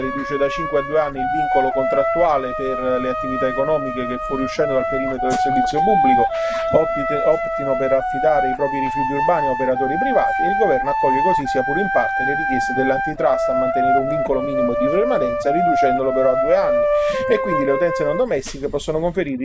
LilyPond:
\new Staff \with { instrumentName = "flute" } { \time 4/4 \tempo 4 = 105 cis''2 fis''4 e''4 | dis''1 | e''4 fis''4 g''4 e''4~ | e''2 fis''4 a''4~ |
a''4 g''2 a''4 | g''2. e''4 | f''8 e''8 d''2 f''4 | e''4 d''4 c''2 | }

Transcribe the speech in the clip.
riduce da 5 a 2 anni il vincolo contrattuale per le attività economiche che fuoriuscendo dal perimetro del servizio pubblico optino per affidare i propri rifiuti urbani a operatori privati e il governo accoglie così, sia pure in parte, le richieste dell'antitrust a mantenere un vincolo minimo di permanenza, riducendolo però a due anni. E quindi le utenze non domestiche possono conferire